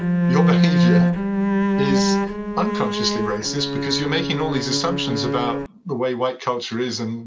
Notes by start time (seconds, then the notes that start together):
0.00 F3
1.15 G3
2.27 G#3
3.44 C#3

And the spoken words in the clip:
your behavior is unconsciously racist because you're making all these assumptions about the way white culture is and